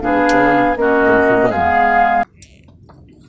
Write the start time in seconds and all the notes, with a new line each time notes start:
0.00 B3 D4 G#4 F5
0.76 A#3 C#4 F#4 D#5
1.49 G#3 B3 G#4 F5